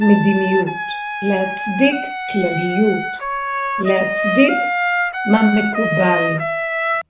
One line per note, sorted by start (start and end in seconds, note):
0.00 0.64 A5
0.66 1.91 G#5
1.91 3.19 F#5
3.19 3.83 C#5
3.84 4.48 D#5
4.48 5.12 F5
5.13 5.74 F#5
5.74 6.38 D#5
6.39 7.02 E5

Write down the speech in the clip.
מדיניות, להצדיק כלליות, להצדיק מה מקובל.